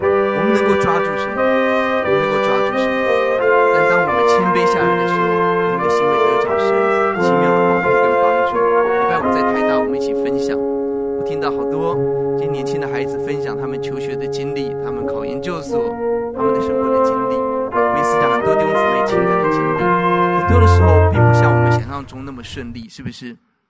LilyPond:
<<
  \new Staff \with { instrumentName = "trumpet" } { \time 4/4 \tempo 4 = 88 d''2 dis''4 d''4 | dis''4 f''4 d''8 c''4.~ | c''8 d''4 e''4 f''4.~ | f''8 cis''4 dis''4 f''4.~ |
f''1~ | f''1~ | f''2 d''4 dis''4 | d''8 c''2~ c''8 ais'4 | }
  \new Staff \with { instrumentName = "horn" } { \time 4/4 b'2 c''4 b'4 | c''2 ais'4. a'8~ | a'8 ais'2 a'4 c''8~ | c''8 ais'4 gis'2~ gis'8~ |
gis'1~ | gis'2. ais'4 | c''2 ais'2~ | ais'2 a'4 f'4 | }
  \new Staff \with { instrumentName = "trombone" } { \time 4/4 g'1~ | g'4 f'2.~ | f'4. g'4 c'4 f'8~ | f'4 fis'8 f'8 dis'8 cis'4.~ |
cis'1~ | cis'1 | c'2 f'4 dis'8 f'8 | g'4 f'4. dis'8 d'4 | }
  \new Staff \with { instrumentName = "tuba" } { \time 4/4 g2 c'4 g4 | c'8 ais8 a4 ais4 f4~ | f8 ais8 a8 g4 f4 a8~ | a8 ais4 c'4 cis'4.~ |
cis'4. cis2~ cis8~ | cis2 cis'4 ais4 | a2 ais4 g4 | f8 dis8 f4 f,4 ais,4 | }
>>